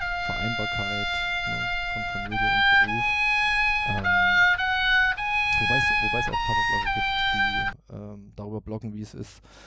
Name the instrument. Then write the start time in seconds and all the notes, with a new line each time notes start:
oboe
0.00 F5
2.31 G5
2.87 G#5
4.03 F5
4.57 F#5
5.17 G#5
6.32 A#5
6.85 G5